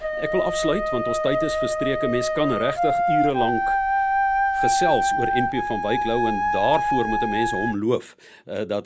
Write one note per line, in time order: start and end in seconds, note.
0.00 2.75 D#5
2.75 3.31 F5
3.33 5.51 G5
5.51 7.73 G#5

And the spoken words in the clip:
Ek wil afsluit want ons tyd is verstreke. Mens kan regtig ure lank gesels oor NP van Wyk Lou en daarvoor moet 'n mens hom loof uh, dat